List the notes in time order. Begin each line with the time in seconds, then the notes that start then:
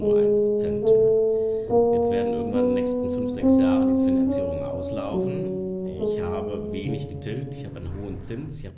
0.00 G#3
0.82 A3
1.69 A#3
2.53 B3
3.41 C4
4.26 C#4
5.12 F#3
5.99 G#3
6.85 C#3